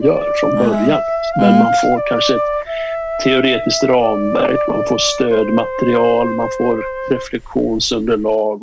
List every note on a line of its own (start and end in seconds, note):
0.00 0.67 D5
0.68 1.31 E5
1.31 1.96 F5
1.96 2.63 D5
2.65 3.98 E5
3.99 5.30 D5
5.30 7.30 C5